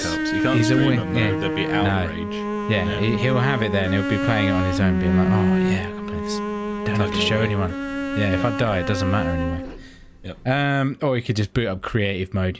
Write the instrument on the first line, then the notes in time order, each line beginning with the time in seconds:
cello
0.00 D#4
0.91 D#3
1.92 G#3
3.84 C#4
4.79 F#3
5.78 G#3
7.69 C#4
8.67 C4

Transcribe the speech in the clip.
backups. You can't He's stream always- them though; yeah. there'd be No. outrage. Yeah, Yeah. He, he'll have it then. he'll be playing it on his own, being like, "Oh yeah, I can play this. I Don't have to show away. anyone." Yeah, if I die, it doesn't matter anyway. Yep. Um, or he could just boot up creative mode.